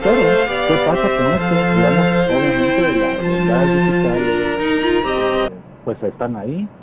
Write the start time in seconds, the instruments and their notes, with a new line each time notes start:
0.00 cello A3, viola A4, violin C5 F5
0.46 cello B3, viola G4, violin D5
0.91 cello C4, violin C5 E5
1.37 cello F3, viola A4, violin F5
2.26 cello C4, viola E4, violin G5
3.20 cello F3, viola F4, violin A5
4.13 cello D4, violin A#4 A#5
4.58 viola D#4, cello D#4
4.82 viola F4
5.03 cello C4, viola G4, violin D#5